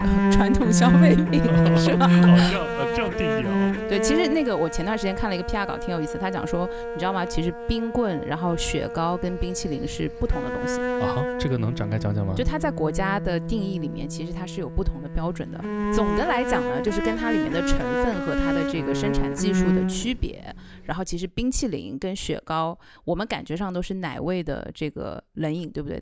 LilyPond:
\new Staff \with { instrumentName = "cello" } { \time 4/4 \tempo 4 = 96 g4 f4 e4 f4 | ais4 a8 g8 a4 ais4~ | ais1~ | ais1~ |
ais8 b2 e4.~ | e1~ | e4 gis4 b4 e'8 dis'8 | cis'8 b8 cis'4 cis4 fis4 | }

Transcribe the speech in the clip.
传统消费品，是吧？哦，这样呃，这样定义啊。对，其实那个我前段时间看了一个 PR 稿，挺有意思。他讲说，你知道吗？其实冰棍、然后雪糕跟冰淇淋是不同的东西啊。哈，这个能展开讲讲吗？就它在国家的定义里面，其实它是有不同的标准的。总的来讲呢，就是跟它里面的成分和它的这个生产技术的区别。然后其实冰淇淋跟雪糕，我们感觉上都是奶味的这个冷饮，对不对？